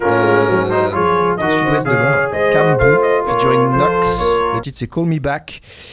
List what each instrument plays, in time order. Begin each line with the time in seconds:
0.00 tuba A#3, trombone C#4, horn F4, trumpet A#4
0.21 tuba G#3
0.45 tuba F#3, horn F#4
0.69 trombone D#4, trumpet C5
0.91 tuba F3, trombone F4, horn G#4, trumpet C#5
1.37 tuba D#3, trombone F#4, horn A#4, trumpet D#5
1.63 horn C5
1.84 tuba C#3, trombone G#4, horn C#5, trumpet F5
2.31 tuba G#3, horn C5, trumpet D#5
2.58 trombone F#4
2.78 tuba A3, trombone F4, trumpet F5
3.01 trumpet D#5
3.23 tuba A#3, horn A#4, trumpet C#5
3.71 tuba F3, horn A4, trumpet C5
4.17 tuba A#3, horn A#4, trumpet C#5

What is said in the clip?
euh, Sud-ouest de Londres. Cambu featuring Knox. Le titre, c'est Call Me Back.